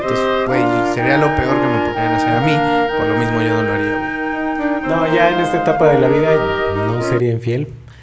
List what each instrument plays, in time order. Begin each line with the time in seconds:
0.00 bassoon C4, clarinet G4, oboe C5, flute D#5
0.47 bassoon D4, clarinet F4, oboe A#4, flute F5
0.96 clarinet D#4, bassoon D#4, flute G5
1.44 bassoon D4, clarinet F4, flute G#5
1.94 bassoon D#4, clarinet D#4, flute G5
2.39 bassoon A#3, clarinet D4, flute F5
2.87 bassoon D#3, clarinet D#4, flute G5
4.31 bassoon D#4
4.57 bassoon D4
4.82 bassoon C4, oboe C5
5.08 bassoon A#3
5.29 bassoon G#3, flute F5
5.77 bassoon A#3, clarinet D4, oboe A#4
5.99 flute D#5
6.23 bassoon D#3, clarinet G4
6.73 bassoon D#4
6.96 bassoon C#4, clarinet F4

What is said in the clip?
Entonces, güey, sería lo peor que me podrían hacer a mí. Por lo mismo, yo no lo haría, güey. No, ya en esta etapa de la vida no sería infiel.